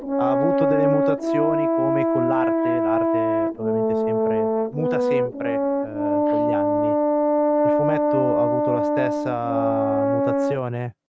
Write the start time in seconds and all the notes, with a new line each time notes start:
0.00 C#4
1.18 E4
3.53 A3
4.72 B3
5.32 C#4
5.88 D4
9.41 C#4